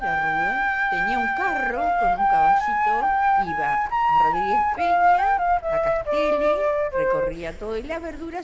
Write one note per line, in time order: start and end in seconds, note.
0.00 1.73 G5
1.73 2.16 F5
2.16 2.59 G5
2.59 3.01 G#5
3.01 3.44 G5
3.44 3.88 G#5
3.90 4.32 A#5
4.32 4.76 G#5
4.77 5.17 F5
5.17 5.38 G5
5.38 5.60 F5
5.62 6.05 E5
6.05 6.91 D5
6.91 7.34 C5